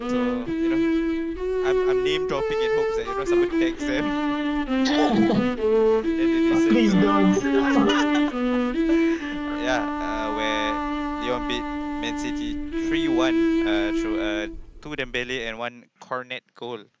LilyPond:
\new Staff \with { instrumentName = "viola" } { \time 4/4 \tempo 4 = 132 b4 e'2 fis'4~ | fis'4~ fis'16 a'4. g'8 f'8 e'16~ | e'16 d'2 c'8 d'8 e'8 b16~ | b16 a4 e'2 d'8.~ |
d'16 cis'4 d'4 b4 e'8.~ | e'16 d'2.~ d'8.~ | d'1 | e'1 | }